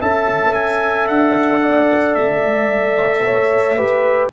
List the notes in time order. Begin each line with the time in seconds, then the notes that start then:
0.00 C#4 A4 E5 A5
0.53 G#5
1.07 D4 F#5
1.62 D5
2.14 A3 E5
3.24 C#5
3.76 G4 B4